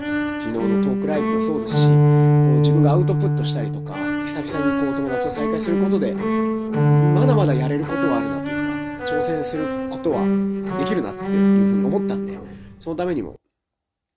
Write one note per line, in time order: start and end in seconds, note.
0.00 0.56 D4
0.58 1.14 G3
1.16 1.71 A3
1.71 3.93 D3
3.93 4.49 D4
4.51 5.06 C#4
5.06 5.34 B3
5.35 5.63 A3
5.63 6.19 G3
6.21 6.74 A3
6.74 7.86 D3
7.88 8.43 C#4
8.43 8.99 D4
8.99 9.54 B3
9.54 10.10 C4
10.12 10.68 G3
10.69 11.23 F#3
11.23 12.35 G3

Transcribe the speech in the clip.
昨日のトークライブもそうですし、こう自分がアウトプットしたりとか、久々にこう友達と再会することで、まだまだやれることはあるなというか、挑戦することはできるなっていうふうに思ったんで、そのためにも、